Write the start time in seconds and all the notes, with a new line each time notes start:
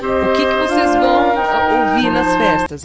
0.00 C4 G4 C5 D#5
0.67 D4 F4 F5
1.02 A#4
1.34 D#4 G5
2.01 F3 C5 A5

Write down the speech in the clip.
O que que vocês vão ah, ouvir nas festas?